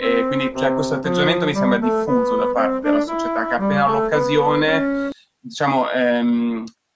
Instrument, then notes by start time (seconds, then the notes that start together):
bassoon
0.00 C4
0.52 C3
1.03 F3
1.53 G3
1.80 A3
2.06 B3
2.55 C4
2.83 D4
3.07 E4
3.58 G3
3.85 A3
4.11 B3
4.66 C#4